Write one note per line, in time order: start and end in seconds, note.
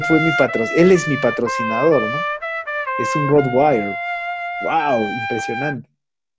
0.00 0.47 F5
0.47 0.94 E5
0.94 1.42 D5
1.45 1.90 C5
1.90 2.38 D5
2.41 2.65 E5
2.66 2.85 D5
2.85 3.33 C5
3.37 4.78 F5
4.78 5.74 G5